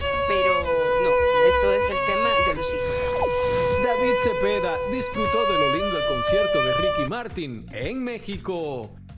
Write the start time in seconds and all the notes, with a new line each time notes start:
0.00 C#5
0.63 B4
1.90 C#5
2.56 B4
5.14 C#5
5.78 D5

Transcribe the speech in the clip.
Pero no, esto es el tema de los hijos. David Cepeda disfrutó de lo lindo el concierto de Ricky Martin en México.